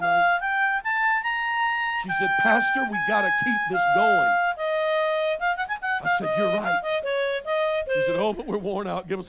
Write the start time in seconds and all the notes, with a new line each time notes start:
0.00 F5
0.40 G5
0.84 A5
1.22 A#5
2.08 G5
2.91 G#5
3.72 F5
4.56 D#5
5.39 F5
5.56 F#5
5.67 G#5
5.81 F#5
6.03 F5
6.21 D#5
6.63 F5
6.82 D#5
7.03 C#5
7.44 D#5
7.86 C5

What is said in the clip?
night. She said, Pastor, we got to keep this going. I said, You're right. She said, Oh, but we're worn out. Give us